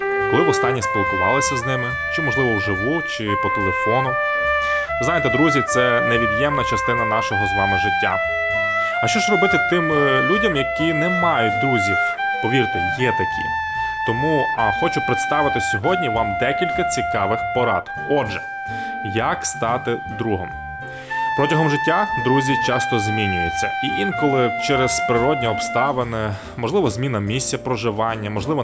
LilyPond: \new Staff \with { instrumentName = "trumpet" } { \time 4/4 \tempo 4 = 74 g'4 c''4 d''2 | c''4 d''4 e''4 d''4 | c''4 g''4 e''4 f''4 | d''4 e''4 f''4 g''4 |
a''2 g''4. f''8~ | f''2 g''2~ | g''2 a''2 | g''4.~ g''16 f''2~ f''16 | }